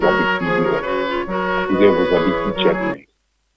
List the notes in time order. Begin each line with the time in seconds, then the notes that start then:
0.00 F#3 F#4 A#4 C#5
0.40 F3 G#4
0.64 A#4
0.81 C#3 F#4 B4
1.07 F4
1.26 F#3 F#4 A#4
1.68 B3 B4 D#5
1.91 C#5
2.12 E3 G#4
2.54 F#3 F#4 A#4
2.72 E4 G#4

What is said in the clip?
zabití bílých. Jde o zabití černých.